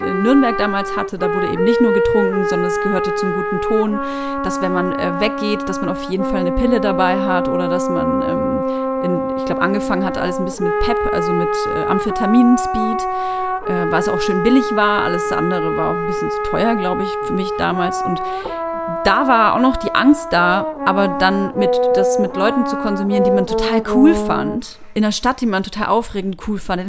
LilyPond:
\new Staff \with { instrumentName = "trombone" } { \time 4/4 \tempo 4 = 78 g'4. gis'8 ais'4 gis'4~ | gis'4 cis'2. | c'1~ | c'4.~ c'16 gis'2 fis'16~ |
fis'4.~ fis'16 gis'2~ gis'16~ | gis'2. fis'4 | e'2~ e'8 dis'8 cis'4 | b4 cis'4 b8 a8 gis4 | }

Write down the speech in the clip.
in Nürnberg damals hatte. Da wurde eben nicht nur getrunken, sondern es gehörte zum guten Ton, dass wenn man äh, weggeht, dass man auf jeden Fall eine Pille dabei hat oder dass man, ähm, in, ich glaube, angefangen hat alles ein bisschen mit Pep, also mit äh, Amphetamin-Speed äh, weil es auch schön billig war. Alles andere war auch ein bisschen zu teuer, glaube ich, für mich damals. Und da war auch noch die Angst da, aber dann mit das mit Leuten zu konsumieren, die man total cool fand, in einer Stadt, die man total aufregend cool fand, in